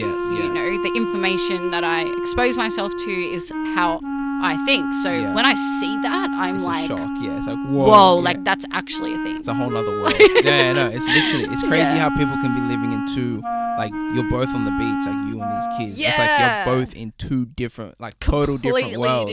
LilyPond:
\new Staff \with { instrumentName = "clarinet" } { \time 4/4 \tempo 4 = 121 f'1~ | f'2. dis'4 | cis'1~ | cis'1~ |
cis'2 dis'4 cis'8 gis'8~ | gis'8 fis'8 f'4 dis'4 cis'4~ | cis'2. ais4 | dis'4 cis'2 ais4 | }